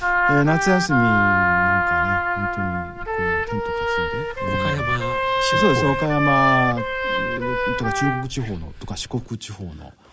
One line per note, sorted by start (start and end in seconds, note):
0.00 0.43 F4
0.45 0.88 G4
0.88 3.06 F4
3.06 3.46 A4
3.46 4.33 A#4
4.36 4.76 C5
4.76 4.98 D5
4.99 6.08 C5
6.09 6.74 D5
6.76 7.40 C5
7.40 7.82 B4
7.82 8.26 G4